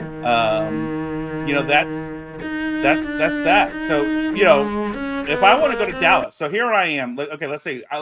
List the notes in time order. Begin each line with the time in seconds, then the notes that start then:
0.00 D#3
2.41 D#4
3.03 D4
3.71 D#4
4.33 G#3
4.94 C#4
5.27 B3
5.58 A#3
5.92 C4